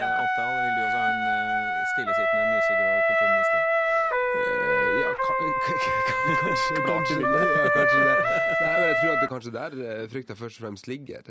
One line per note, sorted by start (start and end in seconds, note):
0.00 2.06 F#5
2.06 4.11 E5
4.11 5.14 B4
5.18 7.22 C5
7.22 8.24 D5
8.24 9.27 E5